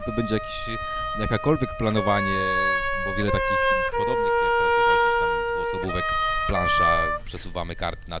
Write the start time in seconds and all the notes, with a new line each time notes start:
0.00 D#5
1.94 C#5
3.26 C5
3.92 A#4
5.87 D#5
6.53 D5